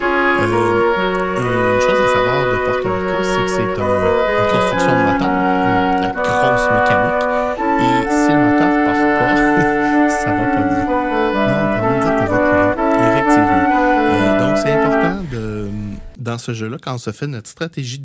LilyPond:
<<
  \new Staff \with { instrumentName = "flute" } { \time 4/4 \tempo 4 = 127 cis''2. dis''4~ | dis''2 cis''2 | dis''2 gis''4 fis''4~ | fis''4 d''2. |
a''4 fis''2.~ | fis''1 | e''2 d''4 e''4 | fis''2 e''2 | }
  \new Staff \with { instrumentName = "oboe" } { \time 4/4 gis'4 ais'2 b'4~ | b'2 ais'2 | b'2. ais'4~ | ais'4 fis'2. |
a'1~ | a'2. b'4~ | b'4 a'8 g'8 fis'4 a'4~ | a'4 b'2 a'8 g'8 | }
  \new Staff \with { instrumentName = "clarinet" } { \time 4/4 f'2 fis'2~ | fis'1~ | fis'4 gis'4 cis'2~ | cis'4 b2. |
e'4 d'2.~ | d'1~ | d'4 cis'4 d'4 e'4 | d'2. cis'4 | }
  \new Staff \with { instrumentName = "bassoon" } { \time 4/4 cis'4 ais4 fis4 b4~ | b2 fis2 | b8 ais8 gis8 fis8 f4 fis4~ | fis4 b2. |
cis'4 d'2 d4~ | d4 d'4 cis'4 b8 a8 | g4 a4 b4 cis'4 | d'8 cis'8 b8 a8 g4 a4 | }
>>